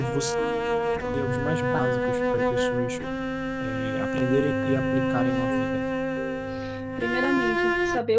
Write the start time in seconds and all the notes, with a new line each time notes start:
0.00 A#3
1.00 B3
3.02 C4
7.00 F4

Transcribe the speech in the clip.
você os mais básicos para as pessoas é, aprenderem e aplicarem na vida? Primeiramente, saber